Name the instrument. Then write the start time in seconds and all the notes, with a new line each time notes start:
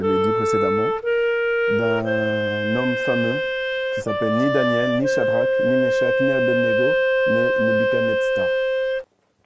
clarinet
0.00 A4
1.02 A#4
2.04 C5
4.05 D5
5.01 C5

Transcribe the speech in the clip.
l'ai dit précédemment, d'un homme fameux qui s'appelle ni Daniel, ni Shadrach, ni Meshach, ni Abednego, mais Nebuchadnezzar.